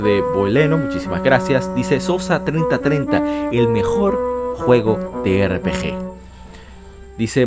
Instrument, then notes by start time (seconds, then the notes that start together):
bassoon
0.00 B3
0.52 C#4
1.04 F#3
2.54 B3
2.79 C#4
3.05 D4
3.54 A#3
4.05 B3
4.58 E3
4.84 F#3
5.10 B2
5.62 F#3